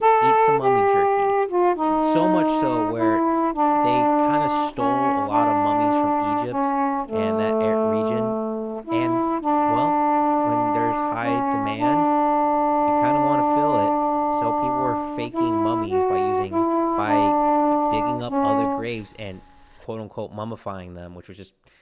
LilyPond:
\new Staff \with { instrumentName = "saxophone" } { \time 4/4 \tempo 4 = 102 a'4 g'4. f'8 dis'4~ | dis'4 e'4 d'2 | cis'4 d'2 cis'4 | a2. e'4 |
d'2. cis'4 | d'1~ | d'2 e'4 fis'4 | e'4 d'2 cis'4 | }